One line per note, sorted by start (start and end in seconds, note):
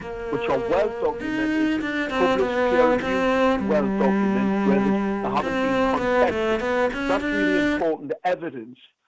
0.01 1.20 A#3
1.20 1.80 D#4
1.81 2.10 D4
2.10 2.39 C4
2.39 2.99 B3
3.01 3.59 C4
3.59 5.39 G3
5.42 5.97 C4
5.97 6.27 B3
6.29 6.59 A3
6.59 6.89 B3
6.93 7.20 C#4
7.20 7.80 D4